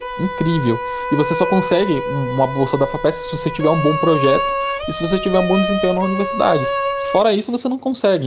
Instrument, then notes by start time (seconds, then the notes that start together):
violin
0.00 B4
3.59 C#5
4.79 D#5
6.00 C#5